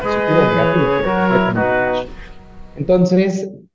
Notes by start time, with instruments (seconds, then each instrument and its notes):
0.00 cello G#3, trombone G#4, oboe B4, clarinet D#5
0.30 cello F#3
0.53 cello E3, clarinet C#5
0.78 cello C#3
1.04 cello F#3, trombone F#4, oboe A#4
1.29 trombone E4
1.54 cello B2, trombone D#4, oboe F#4, clarinet B4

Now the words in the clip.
Positivo o negativo, pero completamente cash. Entonces,